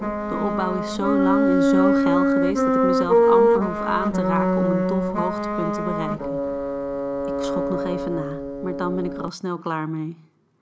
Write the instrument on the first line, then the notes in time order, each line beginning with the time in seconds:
bassoon
0.00 G#3
0.99 C#4
2.54 C4
3.08 A#3
3.59 G#3
4.12 F#3
5.13 G#3
6.18 C#3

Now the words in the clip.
De opbouw is zo lang en zo geil geweest dat ik mezelf amper hoef aan te raken om een dof hoogtepunt te bereiken. Ik schrok nog even na, maar dan ben ik er al snel klaar mee.